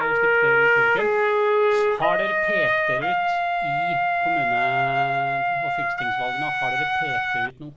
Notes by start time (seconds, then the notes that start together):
0.00 A#4
0.98 G#4
2.00 D#5
3.01 F5
5.98 F#5